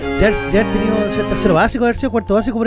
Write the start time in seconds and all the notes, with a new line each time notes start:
0.00 C#4 G#4 F5
0.28 G5
0.51 G3 A#4 D#5
1.05 G#3 C4 G#4
1.35 F#4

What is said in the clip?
De haber, de haber tenido de ser tercero básico, de haber sido cuarto básico por